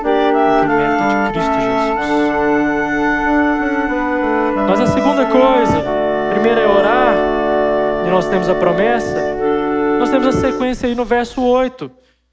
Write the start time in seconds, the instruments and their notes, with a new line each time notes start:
0.00 bassoon A#3, clarinet D4 D5, flute G4
0.33 clarinet E5
0.66 bassoon A3, flute A4, clarinet F5
0.98 bassoon G3
1.33 bassoon A3, clarinet C#4 E5
1.95 bassoon D3, clarinet D4 F#5
3.24 bassoon D4
3.59 bassoon C#4
3.87 bassoon B3, flute B4
4.20 bassoon A3
4.54 bassoon G3, clarinet E5
5.17 bassoon A3, clarinet C#4, flute A4
5.50 clarinet D5
5.81 bassoon D3, clarinet A3, flute F#4
9.38 clarinet D4 A4